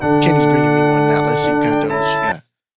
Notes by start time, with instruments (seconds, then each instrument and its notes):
0.00 tuba D3, trombone D4, horn A4, trumpet F#5
1.43 tuba D4
1.63 trumpet G5
1.88 tuba C#4, trombone E4, trumpet A5